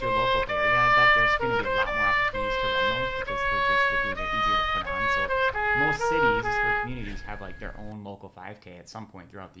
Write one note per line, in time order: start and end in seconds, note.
0.00 0.46 C5
0.47 1.39 D5
1.39 1.62 A#4
1.63 1.85 C5
1.85 2.31 D5
2.33 3.24 C5
3.26 4.15 C#5
4.15 4.84 D#5
4.85 5.28 C#5
5.28 5.51 C5
5.53 5.99 G#4
5.99 6.43 A#4
6.43 6.89 G#4